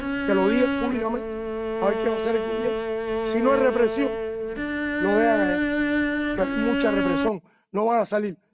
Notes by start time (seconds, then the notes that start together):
0.00 C#4
0.92 A3
4.56 D4
6.39 C#4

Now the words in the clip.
que lo diga públicamente, a ver qué va a hacer el gobierno. Si no hay represión, lo dejan allá. Pero hay mucha represión, no van a salir.